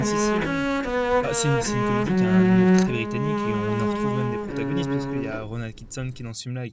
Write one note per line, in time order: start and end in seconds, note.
0.00 0.41 G#3
0.45 0.84 C#4
0.84 1.24 B3
1.24 1.65 A#3
1.65 2.06 G#3
2.08 2.86 F#3
2.86 4.49 G#3
4.50 5.31 C#3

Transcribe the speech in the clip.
Ah si, si, oui. Ah, c'est une, une, comédie qui a un humour très britannique et on en retrouve même des protagonistes parce qu'il y a Ronald Kitson qui est dans ce film-là et